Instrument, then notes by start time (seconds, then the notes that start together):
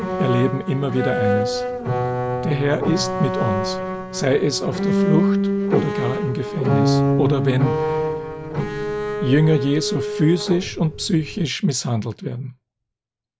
double bass
0.00 F#3
0.95 B3
1.86 B2
2.85 F#3
4.77 G3
5.75 G#3
6.66 C#3
7.61 D#3
8.57 G#3